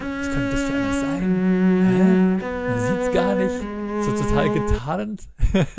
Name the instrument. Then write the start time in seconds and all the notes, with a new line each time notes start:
cello
0.00 C#4
1.19 F#3
2.41 B3
3.59 G#3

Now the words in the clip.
Was könnte das für einer sein? Hä? Man sieht's gar nicht. So total getarnt.